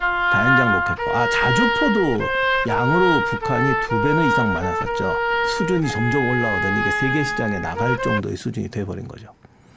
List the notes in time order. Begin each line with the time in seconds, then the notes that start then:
0.00 F4
0.97 A#4
2.19 C5
2.67 A#4
3.41 A4
3.88 A#4
4.61 A4
4.85 A#4
5.82 G#4
7.75 A#4
7.97 C5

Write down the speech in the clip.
다연장 로켓포. 아, 자주포도 양으로 북한이 두 배는 이상 많았었죠. 수준이 점점 올라오더니 이게 세계 시장에 나갈 정도의 수준이 돼버린 거죠.